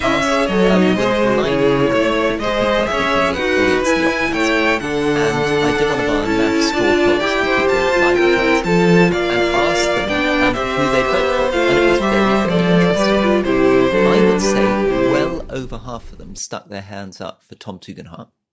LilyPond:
<<
  \new Staff \with { instrumentName = "violin" } { \time 4/4 \tempo 4 = 125 e''4 dis''2 cis''4~ | cis''4 dis''4 e''4 fis''4 | gis''4 g''4 fis''2~ | fis''4 a''2 g''4 |
a''4 g''4 a''4 f''4~ | f''4 g''4 e''2 | f''4 e''4 d''2 | c''2 b'4 c''4 | }
  \new Staff \with { instrumentName = "violin" } { \time 4/4 dis''8 cis''4. c''4 gis'4 | cis''4 c''4 cis''4 b'4~ | b'4 cis''4 a'2~ | a'2 d''4. c''8~ |
c''4 ais'4 a'4 d''4~ | d''2 c''2~ | c''2. b'4 | g'4 a'4 g'2 | }
  \new Staff \with { instrumentName = "viola" } { \time 4/4 e'8 gis'8 a'8 dis'8 gis'8 fis'8 e'4~ | e'4 gis'2 fis'4 | e'2 d'2~ | d'4 e'4 f'4 g'4~ |
g'8 f'4 e'8 f'2~ | f'4 d'4 g'2 | f'4 g'4 a'4 g'8 f'8 | e'4 d'2 e'4 | }
  \new Staff \with { instrumentName = "cello" } { \time 4/4 cis'4 fis4 gis4 cis4 | a4 gis4 cis'4 dis'4 | e'4 a4 d2 | d'4 cis'4 d'4 e'4 |
f'4 c'4 f4 ais4~ | ais4 b4 c'4 b4 | a4 g4 f4 g4 | c4 fis4 g4 c4 | }
>>